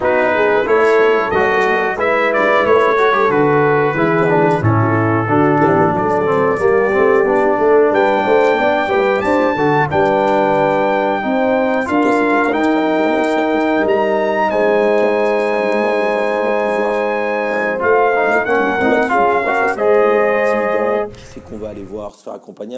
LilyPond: <<
  \new Staff \with { instrumentName = "trumpet" } { \time 4/4 \tempo 4 = 91 b'4 cis''4 dis''4 e''8 d''8 | cis''4 b'2 a'4~ | a'4 d''2. | g''2 a''4 g''4~ |
g''2 f''4 g''4~ | g''4 ais''4 gis''2~ | gis''2. f''4 | fis''4 f''4 dis''2 | }
  \new Staff \with { instrumentName = "horn" } { \time 4/4 fis'8 gis'8 a'2 b'4~ | b'8 a'4. gis'4 e'4 | fis'8 g'8 a'4 g'4. a'8 | b'8 c''8 d''8 b'8 c''8 a'8 b'4~ |
b'4 c''4 ais'2~ | ais'2 c''2~ | c''1 | ais'4 gis'8 ais'8 c''2 | }
  \new Staff \with { instrumentName = "trombone" } { \time 4/4 dis'4 e'4 fis'4 e'4~ | e'8 fis'16 g'16 fis'4 e'8 d'8 cis'4 | d'4. c'8 ais8 c'8 d'4~ | d'4. g'4 fis'8 d'4~ |
d'4 dis'4 f'4 dis'4~ | dis'1~ | dis'2. f'8 dis'8 | cis'8 dis'8 f'8 fis'8 gis'2 | }
  \new Staff \with { instrumentName = "tuba" } { \time 4/4 b4 a4 fis4 gis4 | a4 d4 e4 a,4 | d8 e8 fis4 g8 a8 b8 a8 | g8 a8 b8 g8 d'8 d8 g4~ |
g4 c'4 d'4 dis'4~ | dis'4 g4 gis2~ | gis2. a4 | ais8 c'8 cis'4 gis2 | }
>>